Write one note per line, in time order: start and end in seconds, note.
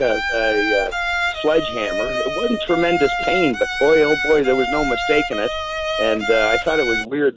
0.00 0.88 G5
0.91 1.33 F5
1.33 2.66 D#5
2.67 3.53 F5
3.53 4.41 F#5
4.43 5.30 F5
5.30 6.18 D#5
6.20 6.64 F5
6.66 7.05 F#5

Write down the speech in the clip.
a, a, a sledgehammer. It wasn't tremendous pain, but boy, oh boy, there was no mistaking it. And uh, I thought it was weird